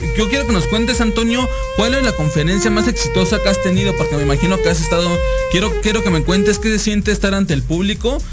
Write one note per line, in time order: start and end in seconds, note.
0.00 1.25 A#4
1.27 2.50 C5
2.50 2.92 F4
2.92 3.33 A#4
3.33 3.74 C5
3.76 4.16 A#4
4.16 4.36 G#4
4.36 4.55 A#4
4.55 4.76 A4
4.81 4.99 A#4
4.99 5.61 C5
5.61 5.72 A#4
5.72 5.82 G#4
5.83 6.25 A#4
6.25 6.67 G#4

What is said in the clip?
yo quiero que nos cuentes, Antonio, cuál es la conferencia más exitosa que has tenido, porque me imagino que has estado, quiero, quiero que me cuentes qué se siente estar ante el público,